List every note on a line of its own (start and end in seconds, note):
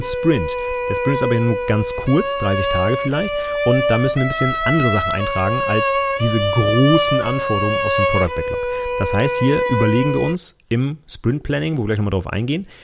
0.00 2.06 B4
2.06 3.09 C#5
3.13 4.15 D5
4.15 5.19 E5
5.19 6.19 C#5
6.19 7.22 D5
7.22 8.26 C#5
8.27 10.34 B4